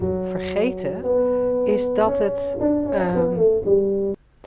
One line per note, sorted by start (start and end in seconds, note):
0.00 1.03 F#3
1.03 2.05 B3
2.05 2.57 C#4
2.60 2.85 D4
2.85 3.11 C#4
3.14 3.36 B3
3.36 3.62 A3
3.65 4.14 G3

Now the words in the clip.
vergeten, is dat het. Ehm,